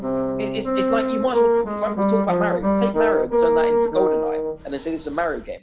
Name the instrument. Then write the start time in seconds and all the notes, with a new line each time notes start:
bassoon
0.00 C3
0.63 C4
1.33 A#3
1.63 G#3
1.95 G3
2.27 F3
2.61 G3
2.93 D#3
3.30 A#3
3.90 D#3